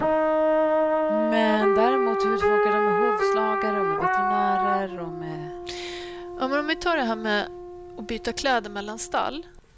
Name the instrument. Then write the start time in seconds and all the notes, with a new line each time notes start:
trombone
0.00 D#4
1.60 G4
2.40 G#4
3.19 G4
4.01 F#4
4.81 F4